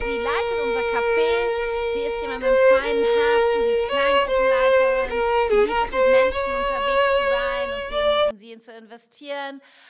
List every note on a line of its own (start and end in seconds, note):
0.00 2.40 A#4
2.41 2.81 C5
2.82 3.88 A#4
3.88 4.27 C#5
4.27 5.07 C5
5.10 5.50 A#4
5.50 5.68 G#4
5.68 5.88 A#4
5.91 6.31 C5
6.32 7.91 C#5
7.91 8.31 D5